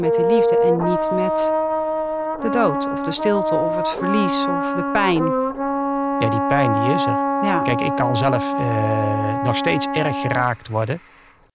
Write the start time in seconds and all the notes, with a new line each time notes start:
0.00 A#3
0.81 D#4
2.38 C#4
3.17 D#4
3.97 C#4
5.16 C4
5.54 C#4